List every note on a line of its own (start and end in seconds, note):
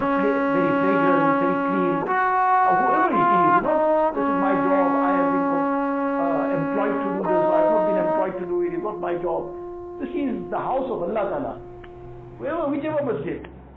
0.00 2.06 C#4
2.06 3.10 F#4
3.11 3.63 F4
3.63 4.13 D#4
4.13 7.23 C#4
7.25 8.26 D#4
8.26 12.64 F4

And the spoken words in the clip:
very fragrant, very clean. Now whoever it is, you know, this is my job, I have been uh, employed to do this, or I've not been employed to do it, it's not my job. This is the house of Allah Ta'ala. Wherever, whichever masjid,